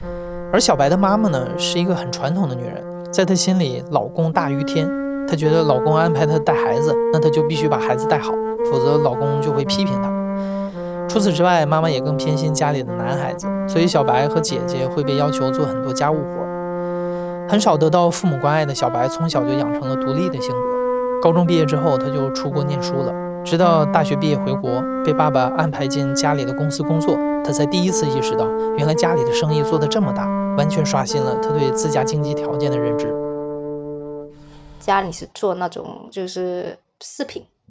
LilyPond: \new Staff \with { instrumentName = "bassoon" } { \time 4/4 \tempo 4 = 56 f1 | cis'4 a4 ais4 a4 | ais8 a8 g4 f4 c4 | f8 g8 a8 f8 c'4 f4~ |
f4 f'8 e'8 d'8 c'8 b4 | c'4 f4 g4 c'4 | cis'4 d'4 a4 ais8 a8 | g4 a4 d2 | }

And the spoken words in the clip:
而小白的妈妈呢，是一个很传统的女人，在她心里，老公大于天。她觉得老公安排她带孩子，那她就必须把孩子带好，否则老公就会批评她。除此之外，妈妈也更偏心家里的男孩子，所以小白和姐姐会被要求做很多家务活。很少得到父母关爱的小白，从小就养成了独立的性格。高中毕业之后，他就出国念书了。直到大学毕业回国，被爸爸安排进家里的公司工作，他才第一次意识到，原来家里的生意做得这么大，完全刷新了他对自家经济条件的认知。家里是做那种就是饰品，